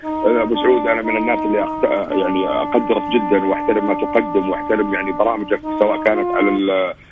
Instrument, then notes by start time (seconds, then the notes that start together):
saxophone
0.00 D#4
0.50 D4
1.00 D#4
2.05 D4
5.60 D#4
6.09 F4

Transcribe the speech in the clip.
أبو سعود أنا من الناس اللي أخت... يعني اقدرك جدا وأحترم ما تقدم وأحترم يعني برامجك سواء كانت على